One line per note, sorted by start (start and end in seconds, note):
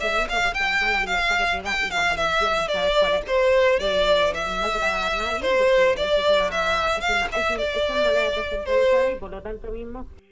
0.00 0.27 E5
0.29 0.54 F5
0.54 1.06 G5
1.06 1.60 F5
1.65 1.90 G5
1.90 2.16 F5
2.16 2.68 E5
2.68 3.22 D5
3.27 3.79 C5
3.79 4.33 D5
4.34 5.41 E5
5.41 5.95 C5
5.96 6.50 D5
6.51 7.00 E5
7.00 7.28 F5
7.31 7.57 E5
7.57 8.65 D5
8.65 9.19 C5